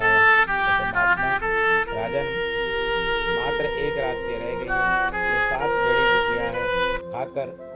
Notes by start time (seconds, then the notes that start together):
0.00 A4
0.47 G4
0.94 F4
1.16 G4
1.40 A4
1.86 A#4
4.67 F#4
5.11 G#4
5.59 A#4
6.52 B4